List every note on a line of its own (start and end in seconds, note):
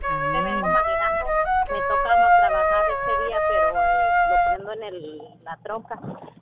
0.02 0.63 C#5
0.63 0.83 D#5
0.83 1.24 E5
1.25 1.44 D#5
1.44 1.65 F#5
1.67 2.08 C#5
2.08 2.48 F5
2.48 2.89 D#5
2.89 3.30 C#5
3.31 3.72 D#5
3.73 4.56 F5